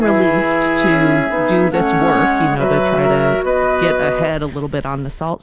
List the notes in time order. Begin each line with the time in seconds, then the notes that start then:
0.00 E3 E4 G#4 E5
0.88 C#4
1.28 B3 D#4
1.71 A3 C#4 C#5 F#5
2.14 G#3
2.56 F#3 F#4 B4 E5
3.03 A#4
3.42 B3 B4 D#5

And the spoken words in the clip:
released to do this work, you know, to try to get ahead a little bit on the salt